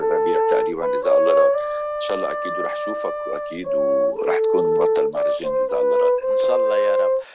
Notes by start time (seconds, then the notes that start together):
0.00 A4
0.80 B4
1.03 C#5
1.54 D5
3.63 C#5
4.15 A4
5.13 D5
5.42 C5
5.68 B4
6.20 C5